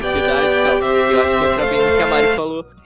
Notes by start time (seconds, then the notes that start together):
0.00 B3 G4 D5 G5
0.81 C4 C5 E5
1.57 A3 A4 F5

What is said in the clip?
ansiedade e tal. Eu acho que entra bem no que a Mari falou.